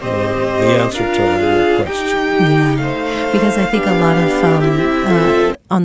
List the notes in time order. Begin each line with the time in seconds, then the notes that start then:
0.00 C4 G4 C5 D#5
0.91 D4 F4 A#4 F5
1.39 G#4
1.85 D#4 G4 G5
2.76 A3 C5 F5
3.70 B3 D4 G4
4.60 C4 E4 E5
5.07 F4 A4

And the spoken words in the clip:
the, the answer to your question. Yeah, because I think a lot of um, uh, on